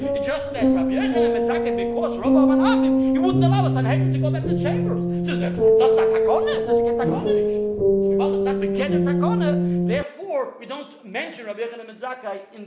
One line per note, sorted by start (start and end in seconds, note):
0.00 0.56 C#4
0.60 1.12 C4
1.12 2.23 A#3
2.23 3.32 C4
3.32 4.43 C3
4.44 5.56 F3
5.57 6.66 A3
6.66 7.21 A#3
7.22 7.77 G#3
7.78 8.87 G3
8.87 9.98 F3